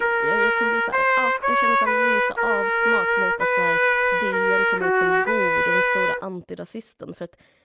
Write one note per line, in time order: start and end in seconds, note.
0.00 0.91 A#4
0.91 1.38 C5
1.41 1.85 C#5
1.85 2.32 B4
2.36 3.39 A#4
3.39 4.32 B4
4.32 4.79 A#4
4.80 5.26 F#4
5.26 6.19 B4